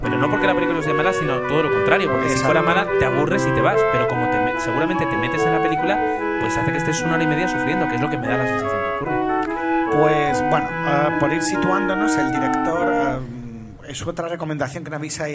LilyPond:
<<
  \new Staff \with { instrumentName = "flute" } { \time 4/4 \tempo 4 = 146 b'2 cis''4 d''4~ | d''4 e''8 d''2~ d''8 | c''4 e''4 fis''4 gis''4~ | gis''4 fis''2 gis''4~ |
gis''4 fis''2. | gis''4 e''4 fis''4 gis''4 | fis''2 gis''2~ | gis''4 fis''2 f''4 | }
  \new Staff \with { instrumentName = "trumpet" } { \time 4/4 fis'2 cis''4. b'8~ | b'4 c''2 b'4 | g'4 c''4 b'2 | cis''2 b'2~ |
b'1 | dis''4 cis''4 b'8 a'8 gis'16 b'8. | cis''4 b'2. | ais'2 a'4 ais'4 | }
  \new Staff \with { instrumentName = "clarinet" } { \time 4/4 d'2 fis'2 | g'2 a'4 g'8 f'8 | e'4 a'4 dis'4 e'4~ | e'2 dis'4 e'4~ |
e'4 dis'2. | gis'2 fis'4 e'4~ | e'4 dis'4 e'2 | f'4 dis'4 c'4 d'4 | }
  \new Staff \with { instrumentName = "tuba" } { \time 4/4 b,4 b4 ais4 b4 | g4 c'4 f4 g4 | c4 a4 b4 e'8 dis'8 | cis'8 b8 a4 b8 a8 gis8 fis8 |
e4 b2. | c'4 cis'4 dis'4 e'4 | a4 b4 e4 dis'4 | d'4 dis'2 ais4 | }
>>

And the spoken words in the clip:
Pero no porque la película sea mala, sino todo lo contrario. Porque si fuera mala, te aburres y te vas. Pero como te, me- seguramente te metes en la película, pues hace que estés una hora y media sufriendo, que es lo que me da la sensación que ocurre. Pues bueno, eh, por ir situándonos, el director, eh, es otra recomendación que no habéis,